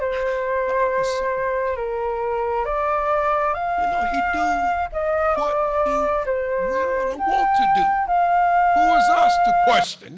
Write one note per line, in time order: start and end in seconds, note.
0.00 1.76 C5
1.76 2.65 A#4
2.65 3.54 D5
3.54 4.88 F5
4.92 5.35 D#5
5.35 6.24 D5
6.25 7.15 C5
7.17 8.07 G5
8.07 9.84 F5